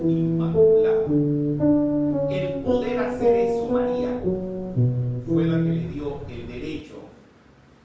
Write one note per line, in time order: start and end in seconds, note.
0.00 0.53 E3
0.54 1.06 A3
1.06 1.59 D3
1.59 2.11 D4
2.11 2.64 C#4
2.66 3.18 B3
3.20 3.68 A#3
3.68 4.21 B3
4.23 4.75 F#3
4.75 5.27 B2
5.27 5.79 E3